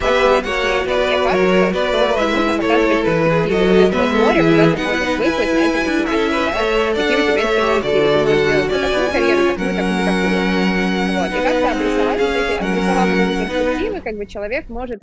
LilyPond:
<<
  \new Staff \with { instrumentName = "violin" } { \time 4/4 \tempo 4 = 138 e''4 fis''4 d''4 cis''4 | d''4 e''4 cis''4 b'4 | dis''4 e''2 fis''4 | gis''2 e''2 |
fis''4 e''4 d''4 fis''4 | gis''2 fis''2~ | fis''1 | f''4 fis''2. | }
  \new Staff \with { instrumentName = "violin" } { \time 4/4 b'4 cis''4 b'4 ais'4 | b'2 a'4. gis'8 | a'4 b'8 a'8 gis'4 b'4~ | b'2 a'8 b'8 cis''4 |
d''4 cis''4 a'2 | d''4 cis''4 ais'2~ | ais'2 b'4 gis'4~ | gis'4 ais'2 b'4 | }
  \new Staff \with { instrumentName = "viola" } { \time 4/4 g'4 fis'2.~ | fis'4 e'2. | fis'4 b4 e'4 dis'16 e'16 dis'8 | e'2. a'4~ |
a'4. g'8 fis'2~ | fis'4 f'4 cis'2~ | cis'2 dis'2 | cis'2. dis'4 | }
  \new Staff \with { instrumentName = "cello" } { \time 4/4 b4 ais4 b4 fis4 | b8 a8 gis4 a4 e4 | fis4 gis4 e4 b4 | e'4. d'8 cis'4 a4 |
d'4 a4 d2 | cis'8 b8 cis'4 fis2~ | fis2 b4 c'4 | cis'4 fis2 b4 | }
>>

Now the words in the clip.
так себе объяснение. Мне кажется, что нужно показывать перспективы. Вот это вот море, куда ты можешь выплыть на этой математике, да? Какие у тебя есть перспективы? Ты можешь сделать вот такую карьеру, такую, такую, такую. Вот. И как-то обрисовать вот эти, обрисовав вот эти перспективы, как бы человек может